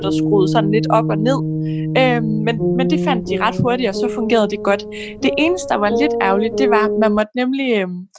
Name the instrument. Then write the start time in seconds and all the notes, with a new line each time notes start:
tuba
0.00 D#3
2.58 F3
3.27 F#3
3.92 G#3
5.21 C#4
5.88 A#3
6.51 G#3